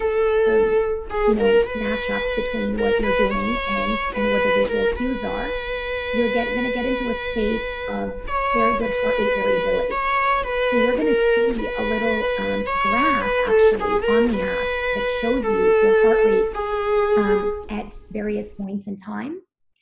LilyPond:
\new Staff \with { instrumentName = "viola" } { \time 4/4 \tempo 4 = 109 a'2 gis'8 ais'8 b'4~ | b'4 ais'8 b'8 cis''4. b'8~ | b'8 ais'8 b'2.~ | b'2. cis''4 |
b'2 cis''4 b'4 | ais'4 b'2 cis''4 | b'8 a'8 gis'8 ais'8 b'2 | a'2 gis'2 | }